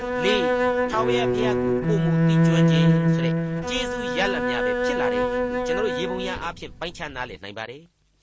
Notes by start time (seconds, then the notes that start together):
0.00 B3
0.93 B2
1.82 E3
3.62 B3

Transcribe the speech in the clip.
၄ထာဝရဘုရားကိုပုံမူသိကျွမ်းခြင်းဆိုတဲ့ကျေးဇူးရလတ်များပဲဖြစ်လာတယ်လို့ကျွန်တော်ရေပုံရအားဖြင့်ပိုင်းခြားနားလည်နိုင်ပါတယ်